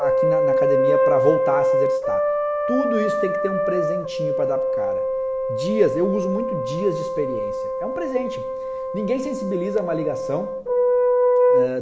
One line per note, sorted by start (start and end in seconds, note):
0.00 2.02 C5
2.02 4.03 D5
4.03 10.64 C5
10.66 11.68 B4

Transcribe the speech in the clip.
aqui na, na academia para voltar a se exercitar. Tudo isso tem que ter um presentinho para dar para o cara. Dias, eu uso muito dias de experiência. É um presente. Ninguém sensibiliza uma ligação uh,